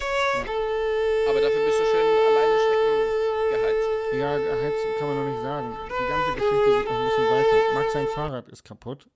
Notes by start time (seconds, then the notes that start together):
0.00 C#5
0.46 A4
5.89 B4
6.39 G#4
6.86 A4